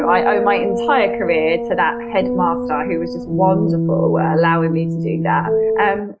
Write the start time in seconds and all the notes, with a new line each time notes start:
0.00 A#3
2.19 B3
3.26 E3
5.44 A3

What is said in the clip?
I owe my entire career to that headmaster who was just wonderful at allowing me to do that. Um,